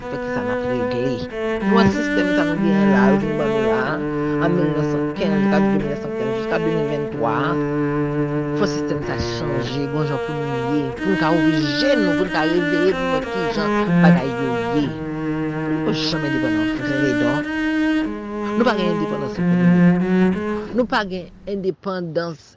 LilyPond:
\new Staff \with { instrumentName = "cello" } { \time 4/4 \tempo 4 = 93 b2 a8 g8 d'4 | g4 a4 d2 | g4 a2 d4~ | d2 ais,4 ais4~ |
ais4 dis'4 d'4 dis'8 d'8 | c'8 ais8 gis8 f8 ais4 dis4~ | dis4 dis'4 d'4 dis'4 | gis2 f4 fis8 gis8 | }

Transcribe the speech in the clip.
fè, ki sa na pregle. Nou wè sistem sa nou gen la, ou vin ban nou la, an 1915, ou ka di 1915, jiska 2023, fò sistem sa chanje, gonjan pou nou ye, pou nou ka ouvi jen nou, pou nou ka reveye, pou nou ki jan bagay yo ye. Nou pou kon chanmen depenan vre don. Nou pa gen independans ekonomik. Nou pa gen independans,